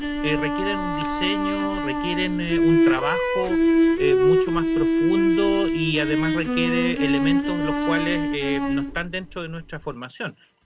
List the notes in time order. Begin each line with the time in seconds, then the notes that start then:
0.00 D4
2.49 E4
2.97 B4
3.48 E4
3.97 F#4
4.46 E4
5.93 D#4
6.46 B3
6.96 C#4
7.43 D4
8.39 C#4